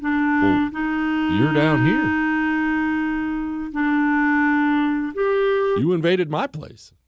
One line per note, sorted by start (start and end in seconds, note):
0.00 0.71 D4
0.71 3.71 D#4
3.72 5.13 D4
5.13 5.82 G4